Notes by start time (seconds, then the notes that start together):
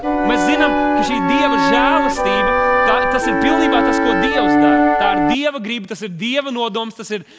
0.00 D4 F#4 B4 F#5
0.55 G#5
1.05 C#4 C#5 A5
2.15 B3 D5 G5
3.21 C#4 E4 A4
4.29 D4 F#5